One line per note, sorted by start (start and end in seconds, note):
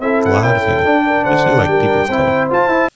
0.00 0.41 C4
0.00 0.84 E4
0.00 0.42 A4
0.00 0.21 E5
0.24 0.43 F#5
0.42 0.84 C#4
0.42 0.59 A#4
0.42 1.24 G5
0.59 1.00 A4
0.84 2.08 D4
0.84 1.24 D4
1.06 1.23 A#4
1.23 1.66 D3
1.23 1.64 C5
1.23 1.64 F#5
1.64 2.08 G3
1.64 2.08 A#4
1.64 2.47 G5
2.08 2.50 C4
2.08 2.50 E4
2.08 2.89 C5
2.50 2.69 F4
2.50 2.67 F4
2.50 2.89 A5
2.67 2.88 E4
2.67 2.89 E4